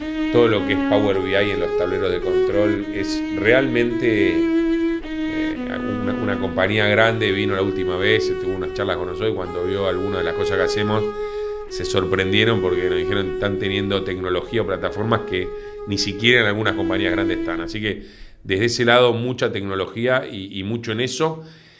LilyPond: \new Staff \with { instrumentName = "viola" } { \time 4/4 \tempo 4 = 108 dis'4 cis'4 gis'2 | fis'8 e'8 dis'2 e'4~ | e'4 dis'4 b2 | fis'1~ |
fis'4 gis'2.~ | gis'4 fis'2.~ | fis'2 gis'2~ | gis'2 e'2 | }